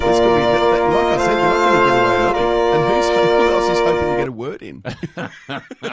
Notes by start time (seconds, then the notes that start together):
0.00 A#2 F4 A#4 D5
0.60 A#3
0.90 D#5
1.16 A3 C5 F5
2.33 A#3 A#4 D5